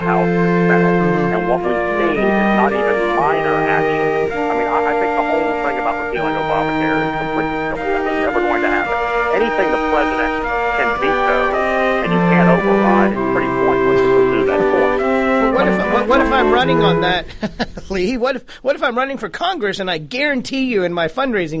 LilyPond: <<
  \new Staff \with { instrumentName = "trumpet" } { \time 4/4 \tempo 4 = 112 c''2. d''4 | dis''4 d''4 dis''2 | f''2.~ f''8 g''8~ | g''2~ g''8 f''8 dis''8 f''8~ |
f''4. g''2 f''8~ | f''8 g''4 dis''4 d''4.~ | d''8 c''2~ c''8 d''4 | e''4 d''4 c''4 b'4 | }
  \new Staff \with { instrumentName = "viola" } { \time 4/4 a'2. ais'4~ | ais'1~ | ais'1~ | ais'1~ |
ais'8 d''4 dis''2 d''8~ | d''2 c''4. b'8~ | b'8 g'2.~ g'8~ | g'4 a'8 b'8 e'8 fis'8 gis'4 | }
  \new Staff \with { instrumentName = "saxophone" } { \time 4/4 f'1 | g'4 gis'8 f'8 g'2 | d'2.~ d'8 dis'8~ | dis'2~ dis'8 g'4 f'8~ |
f'8 ais'2.~ ais'8~ | ais'8 g'2 a'4 g'8 | f'8 e'2~ e'8 d'4 | c'4. b8 c'8 d'8 e'4 | }
  \new Staff \with { instrumentName = "cello" } { \time 4/4 f2. ais8 gis8 | g4 ais4 dis2 | ais2.~ ais8 dis8~ | dis2~ dis8 dis'4 d'8~ |
d'8 ais4 dis'2 ais8~ | ais8 b4 c'4 f4 g8~ | g8 c2~ c8 b4 | c'4 fis8 gis8 a4 e4 | }
>>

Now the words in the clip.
House and Senate. Mm-hmm. And what we've seen is not even minor action. I mean, I, I think the whole thing about repealing Obamacare is completely silly. That was never going to happen. Anything the president can veto and you can't override, it's pretty pointless to pursue that course. But what but, if you know, but what if I'm running on that, Lee? What if what if I'm running for Congress and I guarantee you in my fundraising